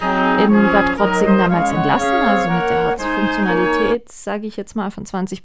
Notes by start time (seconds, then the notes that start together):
0.00 F#3 C4 D#4 G#4
0.48 F3 C#4 G#4 C#5
0.97 D#3 F#3 A#4 D#5
1.26 C5
1.48 C#3 G#3 C#5 F5
1.73 F#5
1.97 C#4 G#4 F5
2.24 C4
2.46 A#3 A#4 F#5
2.97 G#3 D#4 C5 G#5
3.46 A#3 C#5